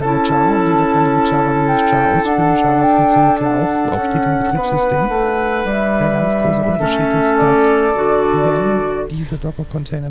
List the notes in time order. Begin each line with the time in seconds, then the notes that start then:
0.00 C#4 E4 A4 A5
1.67 G5
2.23 D4 F#5
2.81 G5
3.42 F#5
3.96 C#4
4.54 B3 B4
5.08 A3
5.64 G3 E5
6.79 A3 C#4 A4
7.36 D5
7.95 D3 F#4